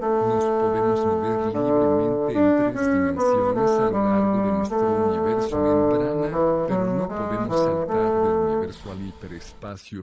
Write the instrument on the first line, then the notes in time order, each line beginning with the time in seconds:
bassoon
0.00 A3
1.52 D3
2.33 D4
2.73 C#4
3.16 B3
3.53 A3
3.91 G3
4.69 A3
5.50 D3
6.31 E3
6.68 F#3
7.08 G#3
7.47 E3
7.87 A3